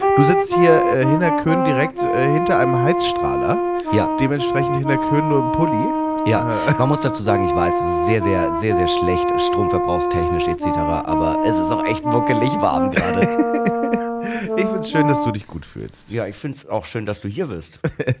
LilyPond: \new Staff \with { instrumentName = "saxophone" } { \time 4/4 \tempo 4 = 125 g'4 f'4 dis'8 d'8 c'4 | f'1 | dis'4 f'4 dis'2~ | dis'2. f'4~ |
f'4 e'4 f'2~ | f'2 d'4 dis'4~ | dis'4 d'4. c'8 ais4~ | ais2 a4 d'4 | }